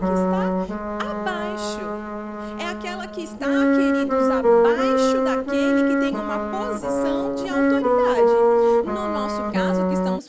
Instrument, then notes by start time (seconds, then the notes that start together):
bassoon
0.00 F#3
0.67 G#3
3.38 C#4
4.08 C4
4.42 A#3
4.75 C4
5.46 C#4
6.11 G#3
6.80 C#3
7.49 C#4
7.81 B3
8.14 A#3
8.86 G#3
9.53 F#3